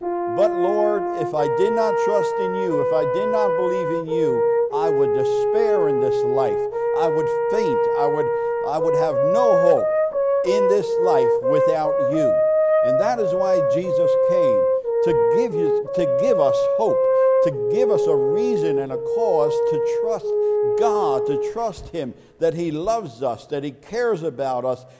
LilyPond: \new Staff \with { instrumentName = "horn" } { \time 4/4 \tempo 4 = 89 f'2 ais'2 | b'2 ais'4 gis'4~ | gis'2 ais'2~ | ais'4 b'8 cis''4 dis''8 cis''8 b'8 |
ais'4 c''8 cis''8 dis''4. cis''8~ | cis''8 c''4. ais'4 gis'8 cis''8~ | cis''4 c''4 gis'2 | ais'2 gis'2 | }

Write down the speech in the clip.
But Lord, if I did not trust in you, if I did not believe in you, I would despair in this life. I would faint. I would, I would have no hope in this life without you. And that is why Jesus came to give, you, to give us hope, to give us a reason and a cause to trust God, to trust Him, that He loves us, that He cares about us.